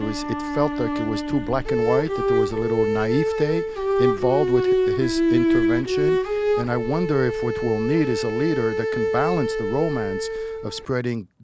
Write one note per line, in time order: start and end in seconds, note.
0.00 1.65 D4
1.65 2.06 A4
2.08 2.49 G4
2.52 3.75 A4
3.75 4.17 G4
4.18 4.99 F#4
4.99 5.83 E4
5.85 6.24 F#4
6.24 6.66 G#4
6.67 10.84 A4